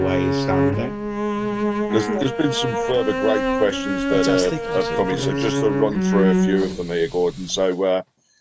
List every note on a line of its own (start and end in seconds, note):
0.00 0.73 C#3
0.73 2.21 G#3
2.23 2.94 A#3
2.94 3.68 C4
3.70 4.44 C#4
4.45 5.18 A#3
5.18 5.92 C#3
5.94 6.68 F#3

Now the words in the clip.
where you're standing. There's, there's been some further great questions that uh, Fantastic, have absolutely come in. So just to run through a few of them here, Gordon. So uh,